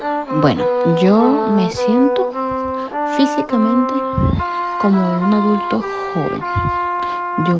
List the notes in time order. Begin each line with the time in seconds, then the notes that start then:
0.00 D4
0.26 C4
0.57 B3
1.15 A3
1.74 B3
2.32 C4
2.92 D4
3.48 C4
4.38 F4
4.92 E4
5.20 F4
5.81 G4
6.40 F4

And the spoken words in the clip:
Bueno, yo me siento físicamente como un adulto joven. Yo